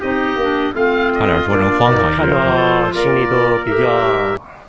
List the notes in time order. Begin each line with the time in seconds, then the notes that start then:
0.00 C4 D#4 G4 D#5
0.35 A#3 D4
0.73 A3 C4 F4 F5
1.14 D#5
1.47 A#3 D4 D5
1.84 D#4 A#4
2.20 F3 F4 C5
2.56 A4
2.94 A#3 A#4 D5
3.65 A3 G4 E5
4.02 G3